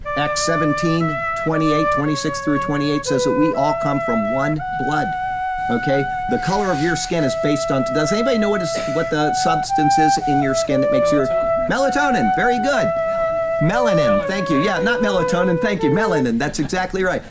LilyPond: \new Staff \with { instrumentName = "flute" } { \time 4/4 \tempo 4 = 118 d''2 e''4 d''4 | cis''2 b'4 e''4~ | e''4 fis''2.~ | fis''2 e''2~ |
e''2 fis''4 g''4 | fis''8 e''8 d''4 e''4 fis''4~ | fis''4 e''2 d''4 | cis''4 b'2 a'4 | }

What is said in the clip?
Acts 17, 28, 26 through 28 says that we all come from one blood. Okay? The color of your skin is based on. Does anybody know what, is, what the substance is in your skin that makes melatonin. your. Melatonin. Very good. Melanin. melanin. Thank you. Yeah, not melatonin. Thank you. Melanin. That's exactly right.